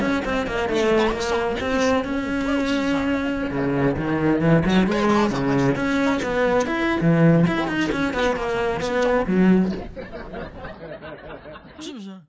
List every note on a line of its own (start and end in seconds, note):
0.00 0.23 C#4
0.25 0.46 C4
0.46 0.69 A#3
0.69 1.11 A3
1.11 1.56 A#3
1.60 2.04 C4
2.04 3.50 C#4
3.50 3.96 C#3
3.96 4.40 D#3
4.40 4.63 E3
4.65 4.86 F#3
4.86 5.30 G#3
5.30 5.75 C#3
5.75 6.20 C#4
6.23 6.66 B3
6.66 7.00 E4
7.00 7.45 E3
7.47 7.67 E4
7.67 7.90 D#4
7.92 8.13 C#4
8.13 8.36 B3
8.36 8.81 A#3
8.81 9.26 B3
9.26 9.71 F#3